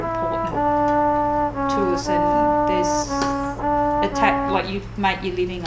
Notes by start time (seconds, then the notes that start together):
0.00 E4
0.54 D4
1.53 C#4
2.04 D4
3.06 C#4
3.61 D4
4.11 C#4